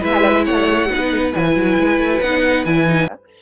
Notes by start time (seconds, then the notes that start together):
0.00 G#3 E4 B4 E5
0.44 A3 C#5 F#5
0.89 B3 D#4 B4
1.33 E3 E4 G#5
1.56 F#3
1.78 G#3
1.98 A3
2.20 B3 D#4 F#5
2.65 E3 E4 G#5
2.87 D#4